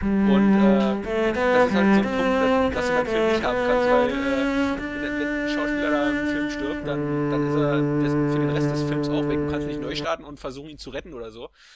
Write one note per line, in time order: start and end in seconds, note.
0.01 1.04 G3
1.04 1.35 A3
1.35 1.69 B3
1.70 2.03 G3
2.03 2.71 C4
2.73 3.05 B3
3.05 3.39 A3
3.43 4.09 B3
4.09 4.78 C#4
4.78 6.83 D4
6.83 10.05 D3